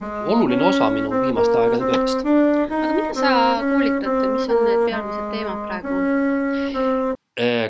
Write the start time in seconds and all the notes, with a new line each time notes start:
0.00 G#3
0.46 C#4
1.10 C4
1.35 A#3
1.79 C4
2.23 D4
2.69 D#4
3.14 C4
3.56 C#4
4.04 C4
4.47 A#3
4.90 G#3
5.82 C#4
6.73 C4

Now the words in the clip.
oluline osa minu viimaste aegade töödest. aga mida sa koolitad, mis on need peamised teemad praegu? Äh,